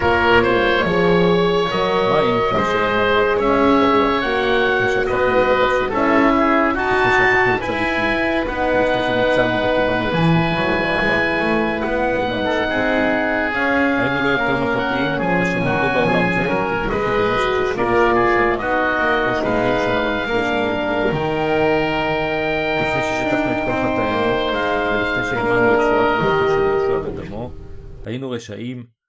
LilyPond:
<<
  \new Staff \with { instrumentName = "oboe" } { \time 4/4 \tempo 4 = 71 cis''2 dis''2 | e''4 fis''4 dis''4 e''4 | a''4 gis''4 fis''2 | gis''2 fis''2 |
f''4. fis''8 gis''2 | dis''4 d''4 dis''4 f''4~ | f''4 g''2.~ | g''4 f''4. dis''4. | }
  \new Staff \with { instrumentName = "oboe" } { \time 4/4 ais'8 c''8 cis''2 c''4 | cis''2 b'4 a'8 gis'8 | fis'4 b'2.~ | b'2~ b'8. a'16 gis'4~ |
gis'4 ais'4 gis'8 fis'8 gis'8 ais'8 | b'4 ais'8 gis'8 fis'4 b'4 | ais'1 | c''2 ais'2 | }
  \new Staff \with { instrumentName = "horn" } { \time 4/4 f'4 gis'4 ais'4 gis'4~ | gis'4 fis'2 e'4 | fis'4 e'4 dis'2 | e'2~ e'8 dis'4. |
cis'1 | gis'8 fis'8 f'4 dis'2 | d'4 dis'2.~ | dis'2 d'4 g'4 | }
  \new Staff \with { instrumentName = "double bass" } { \time 4/4 ais4 f4 fis4 gis4 | cis'4 ais4 b4 cis'4 | dis'4 e'4 b2 | e8 fis8 gis8 a8 b4 c'4 |
cis'4 ais4 f8 dis8 f8 fis8 | gis4 ais4 b8 ais8 gis4 | ais4 dis2 dis'8 d'8 | c'8 ais8 gis4 ais4 dis4 | }
>>